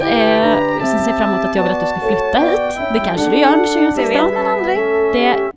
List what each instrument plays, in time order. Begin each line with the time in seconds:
0.00 tuba E4, trombone G4, horn B4, trumpet G5
0.40 tuba D4, trumpet A#5
0.79 tuba C4, horn E5, trumpet A5
1.57 tuba B3, trombone F#4, horn D5
2.00 tuba A3, horn C#5
2.37 tuba B3, horn D5, trumpet G5
2.75 tuba C#4, trombone E4, horn E5
3.12 trombone D4, tuba D4, horn A4, trumpet F#5
3.95 tuba G3, horn B4, trumpet E5
4.36 trombone C#4
4.54 trombone B3
4.73 tuba A3, trombone C#4, horn A4
5.15 horn G4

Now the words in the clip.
Eh, sen ser jag fram emot att jag vill att du ska flytta hit. Det kanske Mm. du gör under Det 2016. vet man aldrig. Det,